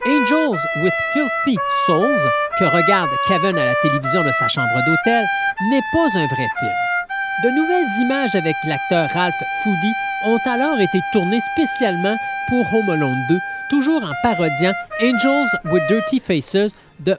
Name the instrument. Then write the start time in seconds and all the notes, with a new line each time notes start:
trumpet
0.00 B4
0.52 E5
1.55 C#5
2.00 D5
2.51 E5
3.01 C#5
3.52 D5
4.03 E5
4.56 F5
5.03 G5
5.56 A5
6.55 F5
7.08 G5
14.09 F5
14.90 D#5
15.11 F5
15.65 D#5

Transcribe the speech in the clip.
Angels with Filthy Souls, que regarde Kevin à la télévision de sa chambre d'hôtel, n'est pas un vrai film. De nouvelles images avec l'acteur Ralph Foody ont alors été tournées spécialement pour Home Alone 2, toujours en parodiant Angels with Dirty Faces de